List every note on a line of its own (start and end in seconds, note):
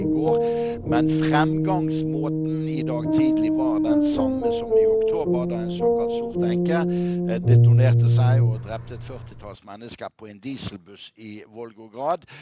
0.00 0.24 D#3
0.24 0.79 A#3
0.86 3.04 D#3
3.04 3.86 D#4
3.86 4.14 D4
4.15 4.41 C4
4.41 4.68 A#3
4.68 5.23 A3
5.25 5.79 F3
5.79 6.33 A#3
6.33 7.43 F3
7.45 8.55 A#2